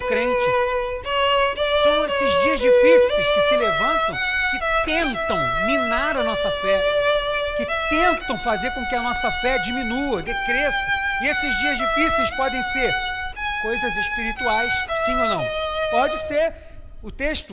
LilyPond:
\new Staff \with { instrumentName = "violin" } { \time 4/4 \tempo 4 = 117 b'2 cis''4 d''4 | cis''4 b'4 d''4 e''4 | fis''4 e''8 fis''16 g''16 e''2 | d''2. e''4 |
fis''1 | g''2 fis''4 e''4 | fis''2 gis''2 | fis''4 e''4 dis''2 | }